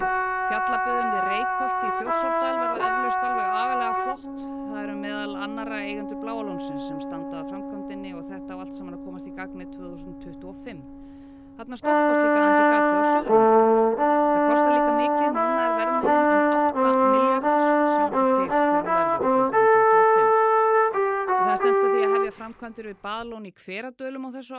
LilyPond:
\new Staff \with { instrumentName = "trombone" } { \time 4/4 \tempo 4 = 86 fis'2. e'4 | fis'2 cis'2~ | cis'1~ | cis'1~ |
cis'4 d'2 a4 | d'2 e'4 d'4 | c'4 d'4 c'8 d'8 e'8 c'8 | a'2 g'8 fis'8 g'4 | }